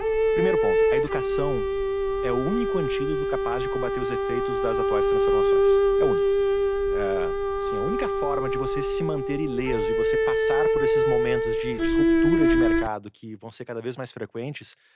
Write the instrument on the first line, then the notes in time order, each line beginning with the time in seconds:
viola
0.00 A4
1.08 G4
9.65 A4
11.78 E4